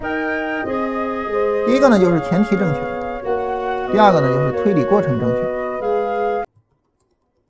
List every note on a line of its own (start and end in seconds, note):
0.00 0.64 D#4
0.00 0.66 A#4
0.00 1.30 D#5
0.00 0.66 G5
0.65 1.26 C4
0.65 3.22 G#4
0.65 1.94 D#5
1.26 1.91 G#3
1.26 1.95 C5
1.92 2.57 C#4
1.92 3.89 C#5
1.92 3.23 F5
2.57 3.21 B3
3.22 3.87 A#3
3.22 5.79 F#4
3.22 3.87 F#5
3.87 4.51 B3
3.87 4.53 B4
3.87 4.51 D#5
4.51 5.15 A#3
4.51 5.16 C#5
4.51 5.15 C#5
5.15 5.80 B3
5.15 6.44 B4
5.15 5.81 D#5
5.79 6.44 G#3
5.79 6.44 G#4
5.79 6.45 F5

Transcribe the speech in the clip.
第一个呢就是前提正确，第二个呢就是推理过程正确。